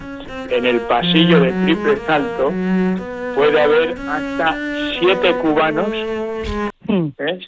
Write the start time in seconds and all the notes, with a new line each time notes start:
0.00 C#4
0.28 C4
0.49 A#3
1.01 F3
1.48 F#3
1.73 G#3
1.96 A#3
2.48 F#3
2.98 B3
3.96 C#4
4.47 D4
4.94 B3
5.48 A3
6.46 G#3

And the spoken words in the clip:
en el pasillo de triple salto, puede haber hasta siete cubanos, ¿eh?